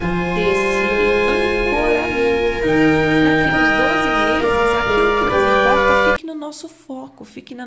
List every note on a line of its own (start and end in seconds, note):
0.00 0.44 F3
0.00 2.62 F4
0.00 1.72 C5
0.00 2.62 G#5
0.44 0.88 G3
0.88 1.76 G#3
1.72 2.64 A#3
1.72 3.49 A#4
2.62 3.51 D#3
2.62 3.49 D#4
2.62 4.42 G5
3.49 4.39 D#4
3.49 5.25 A#4
3.49 4.41 D#5
4.40 4.84 A#3
4.40 6.16 D5
4.40 5.31 F5
4.86 5.31 G#3
5.30 6.16 G3
5.30 6.16 B4
5.30 5.75 G5
5.75 6.16 F5